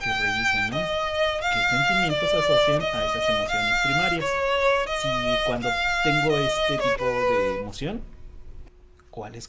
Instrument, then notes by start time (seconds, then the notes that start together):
violin
0.00 G5
0.72 D#5
1.41 F5
2.09 D5
2.79 D#5
3.48 F5
4.20 C#5
4.86 D#5
5.62 F5
6.29 D#5
6.79 C#5
6.97 B4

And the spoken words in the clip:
que revisen, ¿no? ¿Qué sentimientos asocian a esas emociones primarias? Si cuando tengo este tipo de emoción, ¿cuáles